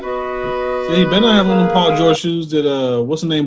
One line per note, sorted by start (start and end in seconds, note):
0.00 1.44 B3
0.00 1.43 F#4
0.00 2.15 B4
0.00 1.45 D#5
1.45 1.81 A#3
1.45 2.15 G#4
1.45 2.15 F5
1.82 2.15 G#3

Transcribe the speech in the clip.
Say he better not have on them Paul George shoes that uh what's the name